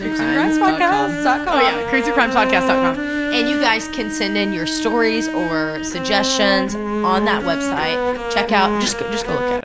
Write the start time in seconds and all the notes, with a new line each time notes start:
0.00 D#4
0.74 D4
1.48 A#3
2.24 C4
2.95 D4
3.69 D#4
5.93 C4
6.69 G#3
7.40 C#4
7.80 B3
8.15 A#3
8.48 G#3
8.90 A#3
9.24 B3